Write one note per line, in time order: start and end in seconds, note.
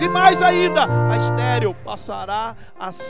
0.00 0.84 F3
0.00 0.42 F4
0.00 0.82 A4
0.00 0.82 C5
0.45 0.85 D#4
0.82 1.69 A#2
0.82 1.67 D4
0.82 1.64 F4
0.82 1.64 A#4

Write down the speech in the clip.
E mais ainda, a estéreo passará a